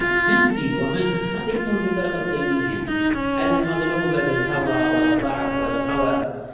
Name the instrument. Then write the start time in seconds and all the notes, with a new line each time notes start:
cello
0.00 F4
0.50 A#4
1.57 F4
2.87 D#4
3.13 C#4
3.63 F4
4.66 D#4
5.22 C#4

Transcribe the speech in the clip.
مني ومنك هذه الموجودات الطينية المغلوبة بالهوى والضعف والخور